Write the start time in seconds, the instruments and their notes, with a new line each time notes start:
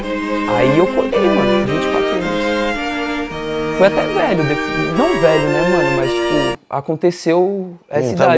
0.00 cello G#3, viola D#4, violin C5
0.54 viola D4
0.85 viola C4
1.11 cello G3, viola G4, violin B4 D5
1.38 viola F4
1.65 cello C4, viola D#4, violin G4 D#5
1.95 cello A#3
2.19 cello G#3, violin C5 F5
2.74 cello A#3, viola D4, violin A#4
3.30 cello D#3, viola A#3, violin D#5
4.36 cello D#4, viola G4, violin G5
4.92 cello E4, violin C#5 A#5
5.20 violin C5
5.45 cello F4, viola F4, violin A5
6.01 cello A#3, violin D5 A#5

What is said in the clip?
Aí eu colei, mano, 24 anos. Foi até velho, não velho, né, mano? Mas, tipo, aconteceu essa hum, idade.